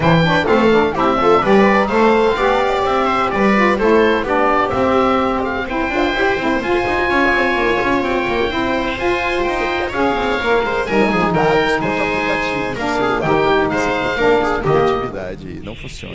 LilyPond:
<<
  \new Staff \with { instrumentName = "oboe" } { \time 4/4 \tempo 4 = 127 g''4 f''4 e''4 d''4 | f''2 e''4 d''4 | c''4 d''4 e''4. f''8 | g''2 gis''2~ |
gis''4 g''2 gis''4 | g''4 f''2 gis''4 | g''4 gis''2 f''4 | g''4 f''2 dis''4 | }
  \new Staff \with { instrumentName = "viola" } { \time 4/4 c''8 b'8 a'4 g'8 a'8 b'4 | c''4 d''4. c''8 b'4 | a'4 g'2. | c''2. cis''4~ |
cis''2 c''2~ | c''4 cis''4. c''8 ais'8 gis'8 | ais'4 c''2 ais'8 gis'8 | g'4 c''4 ais'8 gis'8 g'4 | }
  \new Staff \with { instrumentName = "saxophone" } { \time 4/4 e'8 d'8 c'8 d'8 e'8 f'8 g'4 | a'4 g'2~ g'8 f'8 | e'4 d'4 c'2 | e'8 f'8 g'8 e'8 f'2~ |
f'2 e'4 f'4~ | f'4 gis'4 ais'4 dis'4~ | dis'2. d'4 | dis'2 d'4 ais4 | }
  \new Staff \with { instrumentName = "double bass" } { \time 4/4 e4 a4 c'4 g4 | a4 b4 c'4 g4 | a4 b4 c'2~ | c'8 d'8 e'8 c'8 f'8 dis'8 cis'8 c'8 |
ais8 cis'8 c'8 ais8 c'4 f'4 | dis'4 cis'8 c'8 ais8 gis8 g8 f8 | dis4 gis2 ais4 | dis4 gis4 ais4 dis4 | }
>>